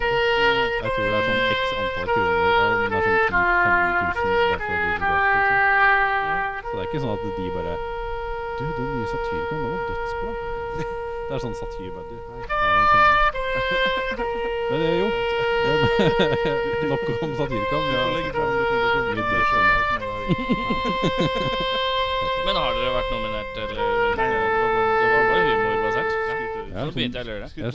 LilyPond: \new Staff \with { instrumentName = "oboe" } { \time 4/4 \tempo 4 = 72 ais'4 c''4. ais'4 a'8 | f'4 ais'8 gis'8 g'2 | ais'1~ | ais'2. d''4 |
c''4 ais'2.~ | ais'4 c''4 ais'4 d''4 | c''1~ | c''8 ais'8 a'2. | }